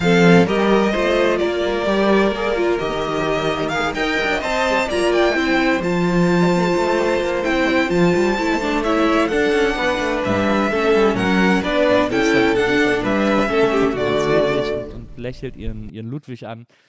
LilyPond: <<
  \new Staff \with { instrumentName = "violin" } { \time 4/4 \tempo 4 = 129 f''4 dis''2 d''4~ | d''2 dis''2 | f''8 g''4 a''4 ais''8 g''4~ | g''8 a''2.~ a''8 |
g''4 a''2 e''4 | fis''2 e''2 | fis''4 d''4 g''4 fis''4 | e''2 d''2 | }
  \new Staff \with { instrumentName = "violin" } { \time 4/4 a'4 ais'4 c''4 ais'4~ | ais'1~ | ais'8 dis''2 d''4 c''8~ | c''1~ |
c''2. cis''4 | a'4 b'2 a'4 | ais'4 b'4 a'2 | b'4 a'8 g'8 fis'2 | }
  \new Staff \with { instrumentName = "viola" } { \time 4/4 c'4 g'4 f'2 | g'4 gis'8 f'8 g'2 | gis'8 ais'4 c''4 f'4 e'8~ | e'8 f'2.~ f'8 |
e'4 f'4 e'8 d'8 e'4 | d'2. cis'4~ | cis'4 d'4 e'4 d'4~ | d'4 cis'4 a2 | }
  \new Staff \with { instrumentName = "cello" } { \time 4/4 f4 g4 a4 ais4 | g4 ais4 dis2~ | dis8 dis'8 d'8 c'4 ais4 c'8~ | c'8 f2 a4 ais8 |
c'4 f8 g8 a2 | d'8 cis'8 b8 a8 g4 a8 g8 | fis4 b4 cis'4 d'4 | g4 a4 d2 | }
>>